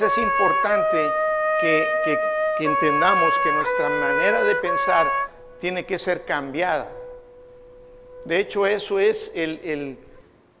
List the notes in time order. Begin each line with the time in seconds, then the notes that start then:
0.00 C#5
0.67 D#5
2.64 C#5
3.64 B4
4.65 C#5
5.27 B4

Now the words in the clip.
es importante que, que, entendamos que nuestra manera de pensar tiene que ser cambiada. De hecho, eso es el, el